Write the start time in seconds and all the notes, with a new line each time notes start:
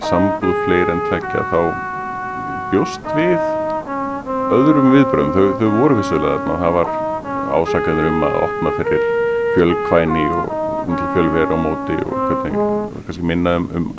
0.02 D#4
0.41 G#4
1.22 F#4
3.04 D#4
3.85 C#4
4.24 C4
5.62 C#4
6.85 D#4
7.22 C#4
7.65 G#4
8.83 A#4
9.68 G#4
10.07 F4
10.47 D#4
10.87 C#4
12.08 C4
12.51 G#3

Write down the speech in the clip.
sambúð fleiri en tvekja þá bjóst við öðrum viðbröðum. Þau, þau voru vissulega að það var ásakaður um að opna fyrir fjölkvæni og fjölverð á móti og hvernig, kannski minna um, um,